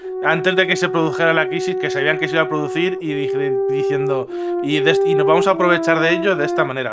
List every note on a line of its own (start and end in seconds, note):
0.00 3.04 F#4
3.05 4.26 G4
4.28 4.68 F4
4.68 5.48 G4
5.48 6.29 E4
6.29 6.69 F4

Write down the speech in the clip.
antes de que se produjera la crisis, que sabían que se iba a producir y dije- diciendo, y, de est- y nos vamos a aprovechar de ello de esta manera.